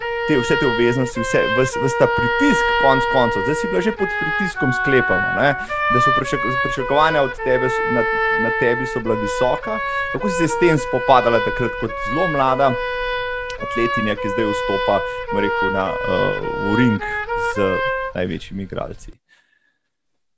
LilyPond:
\new Staff \with { instrumentName = "oboe" } { \time 4/4 \tempo 4 = 106 ais'2 c''4 ais'4~ | ais'2. gis'4 | fis'2 d''4 cis''4 | b'4 a'2. |
b'4 cis''4 b'8 ais'8 b'4~ | b'4 cis''4 b'2 | cis''4 b'2 ais'4 | b'4 ais'4 gis'8 ais'8 c''4 | }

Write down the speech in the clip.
te, vse te obveznosti, vse, vse ta pritisk, konc koncev, zdaj si bila že pod pritiskom, sklepamo, ne? da so pričakovanja od tebe na, na tebi so bila visoka. Kako si se s tem spopadala takrat, kot zelo mlada atletinja, ki zdaj vstopa rekel, na, uh, v ring z največjimi igralci?